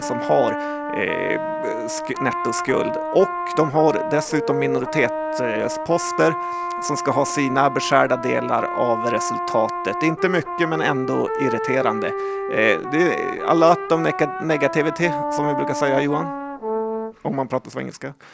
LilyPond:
\new Staff \with { instrumentName = "trombone" } { \time 4/4 \tempo 4 = 112 d'2 dis'2 | f'4 dis'4 f'4 dis'4 | ais4 dis'2 f'4~ | f'2. e'4 |
f'2. g'8 f'8 | g'4 a'4 g'2 | fis'4 g'4 fis'4 e'4 | d'2 cis'4 a4 | }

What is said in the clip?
som har eh, nettoskuld. Och de har dessutom minoritetsposter som ska ha sina beskärda delar av resultatet. Inte mycket, men ändå irriterande. Eh, det är a lot of negativity, som vi brukar säga, Johan om man pratar svengelska.